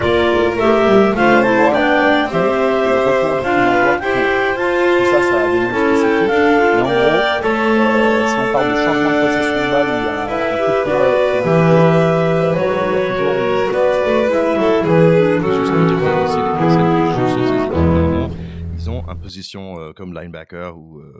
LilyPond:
<<
  \new Staff \with { instrumentName = "clarinet" } { \time 4/4 \tempo 4 = 105 d''4 e''4 f''8 a''8 g''4 | e''2 f''4 g''4 | a''2~ a''8 g''8 f''4 | g''4 a''2 fis''4~ |
fis''2 e''4 d''4 | e''2 cis''2 | d''4 e''4 b'4 a'4 | b'8 a'8 gis'4 fis'4 e'4 | }
  \new Staff \with { instrumentName = "violin" } { \time 4/4 ais'2 c''4 d''4 | c''2~ c''8 b'8 c''4~ | c''2 a'2 | d''4 cis''2 d''4~ |
d''2 b'2~ | b'2. ais'4 | b'4. a'8 gis'4 fis'4~ | fis'4 e'4 dis'4 b4 | }
  \new Staff \with { instrumentName = "clarinet" } { \time 4/4 f'4 g'4 f'8 e'8 d'4 | g'2 f'4 g'4 | f'2 e'4 d'8 f'8 | ais'4 a'2.~ |
a'2~ a'8 g'8 fis'4 | g'2 fis'2~ | fis'4 e'4. d'8 cis'4 | b2~ b8 a8 gis4 | }
  \new Staff \with { instrumentName = "double bass" } { \time 4/4 ais4 a8 g8 a4 b4 | c'2 d'4 e'4 | f'2 cis'4 d'4 | ais4 a2 d'4~ |
d'2 e'4 b4 | e2 fis2 | b8 a8 gis8 fis8 e4 fis8 e8 | dis4 e4 b,4 e,4 | }
>>